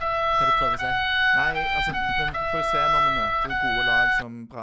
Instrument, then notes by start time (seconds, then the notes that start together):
oboe
0.00 E5
0.78 F#5
1.54 G5
1.93 F#5
2.33 E5
3.49 F#5